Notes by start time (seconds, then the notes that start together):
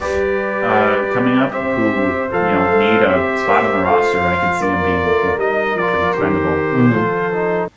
0.00 G3 G4 B4 D5
1.52 C4 C5 E5
2.31 F3 A4 F5
2.67 A3
3.08 C4 G4 E5
3.46 A#3
3.84 A3 F4 F5
4.22 F3
4.59 A#3 D5
4.65 A#4
5.03 A3
5.37 G3 D#4 D#5
5.74 F3 D5
5.80 F4
6.13 D#3 G4 C5
6.91 F3 F4 A4
7.32 D#4